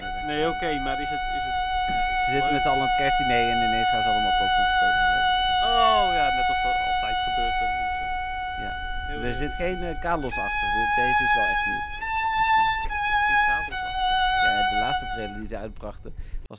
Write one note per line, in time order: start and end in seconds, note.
0.00 10.28 F#5
10.31 12.00 G#5
12.00 12.86 A5
12.89 13.70 G#5
13.70 15.42 F#5